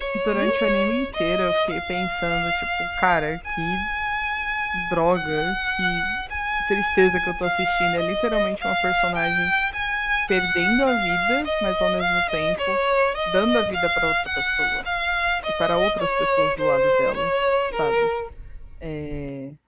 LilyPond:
\new Staff \with { instrumentName = "violin" } { \time 4/4 \tempo 4 = 105 cis''2 dis''4 f''4~ | f''2 gis''2~ | gis''4 fis''2 gis''4~ | gis''4 f''4 dis''4 f''4 |
g''4 gis''4 fis''4 f''4 | dis''4 f''8 dis''8 cis''4 dis''4 | f''4 fis''4 f''4 dis''4 | cis''4 c''4 cis''4 ais'4 | }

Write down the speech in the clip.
Durante muito... o anime inteiro eu fiquei pensando, tipo, cara, que droga, que tristeza que eu tô assistindo. É literalmente uma personagem perdendo a vida, mas ao mesmo tempo dando a vida para outra pessoa e para outras pessoas do lado dela, sabe? É,